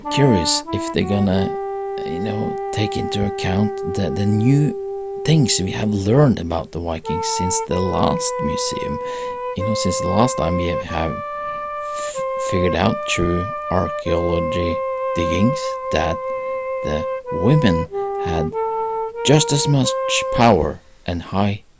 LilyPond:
\new Staff \with { instrumentName = "saxophone" } { \time 4/4 \tempo 4 = 94 d'4 e'8 fis'8 g'2~ | g'1~ | g'2. a'4 | b'2. c''4~ |
c''4 d''2 c''4 | d''2 c''2~ | c''2. b'4 | g'4 a'4 ais'4 c''4 | }